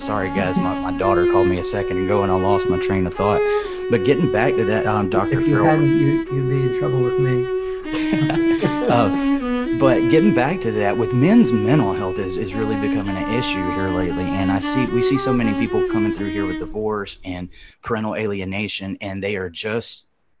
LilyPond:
\new Staff \with { instrumentName = "viola" } { \time 4/4 \tempo 4 = 115 cis'2 f'4 fis'4~ | fis'2 gis'4 fis'4~ | fis'2 e'2 | fis'2. dis'4 |
e'8 d'8 cis'4 b8 e'4. | fis'1 | cis'4 d'2 cis'4 | d'8 fis'8 g'8 cis'8 fis'8 e'8 dis'4 | }